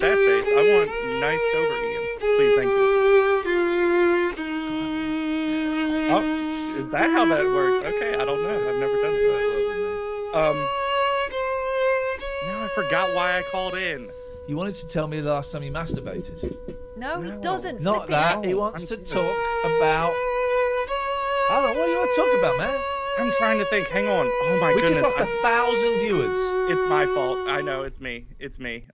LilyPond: \new Staff \with { instrumentName = "violin" } { \time 4/4 \tempo 4 = 69 g'8 gis'8 ais'4. gis'8 g'4 | f'4 dis'2. | e'8 fis'8 gis'2. | cis''4 c''4 cis''2 |
b'1~ | b'2 ais'4 b'4 | cis''4 b'4 cis''4. b'8~ | b'4 ais'4 fis'2 | }